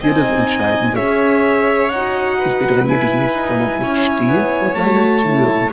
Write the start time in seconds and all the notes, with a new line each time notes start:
0.00 C4 D#4 D#5 G#5
0.94 C#4 G#4 C#5 E5
1.89 D#4 F#4 F#5
2.37 B4
2.85 E4 G#5
3.33 D#4
3.82 C#4 C#5
4.27 B3
4.74 A3 F#4 A5
5.23 E4